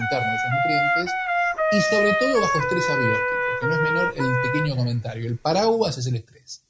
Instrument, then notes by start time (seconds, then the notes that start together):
trumpet
0.00 F#5
0.51 F5
1.06 F#5
1.27 F5
1.57 D#5
2.34 C#5
2.59 B4
3.61 A#4
4.18 B4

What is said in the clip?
interno de esos nutrientes, y sobre todo bajo estrés abiótico, que no es menor el pequeño comentario. El paraguas es el estrés.